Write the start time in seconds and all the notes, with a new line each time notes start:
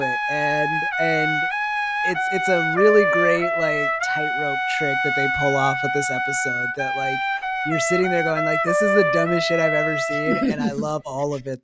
0.00 G#5
0.91 F#5
1.51 G#5
2.15 F#5
2.76 D5
3.40 E5
4.00 F#5
6.78 G5
7.42 F#5
7.70 E5
8.02 F#5
8.35 E5
8.66 D5
9.26 E5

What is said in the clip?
it, and and it's it's a really great like tightrope trick that they pull off with this episode that like you're sitting there going like this is the dumbest shit I've ever seen and I love all of it.